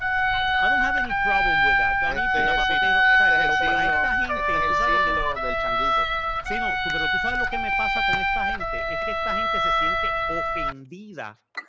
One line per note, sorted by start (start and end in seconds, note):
0.00 1.07 F#5
1.09 2.15 G5
2.15 4.28 F#5
4.28 5.35 D5
5.35 6.42 E5
6.45 7.50 F#5
7.50 8.58 G5
8.59 10.72 E5